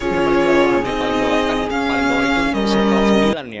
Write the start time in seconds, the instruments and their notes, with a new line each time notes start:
0.00 cello C#4, viola F4, horn G#4, violin C#5
0.83 cello C4, viola D#4, violin D#5
1.70 viola C#4, cello C#4, violin F5
2.53 cello G3, horn A#4, violin D#5